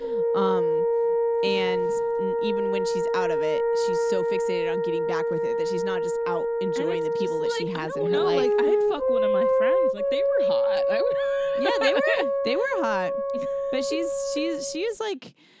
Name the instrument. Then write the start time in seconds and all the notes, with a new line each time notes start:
horn
0.00 A#4
7.95 G#4
8.97 C5
9.96 C#5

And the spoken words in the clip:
Um And n- even when she's out of it, she's so fixated on getting back with it that she's not just out enjoying the people that she like, I has in her know, life. Like I'd fuck one of my friends. Like they were hot. I would. yeah, they were they were hot. But she's she's she's like